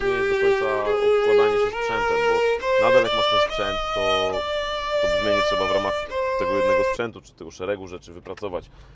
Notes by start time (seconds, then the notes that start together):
0.00 G4
0.85 G#4
1.72 A#4
2.61 C5
3.04 D5
3.49 D#5
4.32 D5
6.09 C5